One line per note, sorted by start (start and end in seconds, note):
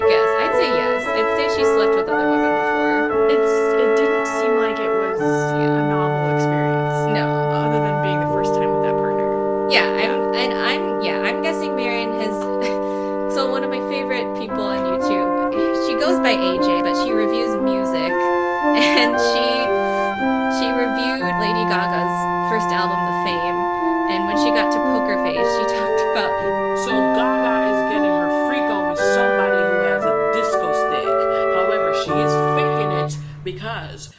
0.00 0.50 A3
0.00 1.01 A4
0.00 0.51 C#5
0.00 2.07 E5
0.51 1.03 B3
0.51 1.03 B4
1.03 1.55 C#4
1.03 1.56 E4
1.03 8.27 A4
1.56 2.07 A3
1.56 2.05 C#4
2.05 3.09 D4
2.05 3.10 D4
2.05 3.09 F#5
3.09 5.17 A3
3.09 5.16 C#4
3.09 5.16 E5
5.17 8.27 D3
5.17 14.48 D4
5.17 8.29 F#5
8.29 14.50 G3
8.29 12.43 A#4
8.29 18.08 G5
12.43 14.47 B4
14.47 15.00 C4
14.47 15.00 E4
14.47 18.61 C5
15.00 15.51 D4
15.00 15.51 F4
15.52 16.03 E4
15.52 16.04 G4
16.03 16.55 C4
16.03 16.56 E4
16.56 17.07 D4
16.56 17.08 F4
17.07 17.58 E4
17.07 17.59 G4
17.58 18.09 C4
17.58 18.11 E4
18.08 18.61 F4
18.08 20.18 F4
18.08 19.11 A5
18.61 19.12 D4
18.61 20.18 D5
19.11 19.65 A#3
19.11 21.18 G5
19.65 20.17 G3
20.18 21.20 C4
20.18 21.20 E4
20.18 24.30 C5
21.19 23.27 F3
21.19 25.34 F4
21.19 25.33 A5
23.28 23.78 F4
23.78 24.30 E4
24.30 24.82 D4
24.30 26.89 D5
24.82 25.33 C4
25.34 25.85 A#3
25.34 27.94 G4
25.34 26.88 A#5
25.85 26.37 A3
26.40 26.89 G3
26.88 27.90 C4
26.88 27.93 D#5
26.88 28.95 A5
27.90 28.94 D4
27.90 28.96 F#4
27.90 31.03 D5
28.96 30.00 G3
28.96 30.00 B4
28.96 29.48 G5
29.48 29.99 F#5
30.00 32.06 A3
30.00 30.51 E4
30.00 30.52 E5
30.51 31.02 F#4
30.51 31.03 D5
31.02 32.05 G4
31.02 32.07 C#5
31.02 32.07 E5
32.06 33.09 D3
32.06 33.11 F#4
32.06 33.10 A4
32.06 33.11 D5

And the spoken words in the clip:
guess? I'd say yes. I'd say she slept with other women before. It's it didn't seem like it was Yeah. a novel experience. No. Other than being the first time with that partner. Yeah, Yeah. I'm, and I'm yeah, I'm guessing Marianne has. so one of my favorite people on YouTube, she goes by AJ, but she reviews music, and she she reviewed Lady Gaga's first album, The Fame, and when she got to Poker Face, she talked about So Gaga is getting her freak on with somebody who has a disco stick. However, she is faking it because